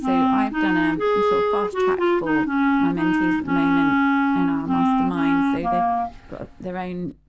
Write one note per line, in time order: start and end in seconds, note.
0.00 0.49 C4
0.50 0.97 D#4
0.97 1.70 G#4
1.72 1.96 F#4
1.97 2.21 F4
2.23 2.45 D#4
2.45 2.94 C#4
2.94 3.43 D#4
3.43 4.65 C#4
4.65 5.11 C4
5.11 5.60 C#4
5.61 6.10 A#3